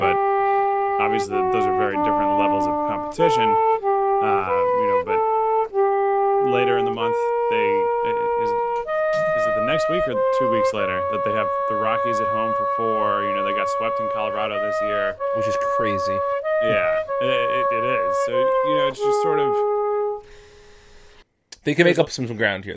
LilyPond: \new Staff \with { instrumentName = "saxophone" } { \time 4/4 \tempo 4 = 95 g'2 fis'4 d'4~ | d'4 a'4 g'4 b'4 | a'4 g'2 ais'4~ | ais'2 dis''2 |
c''4 cis''2.~ | cis''2. dis''4 | cis''2 dis''4 cis''4~ | cis''4 c''4 gis'2 | }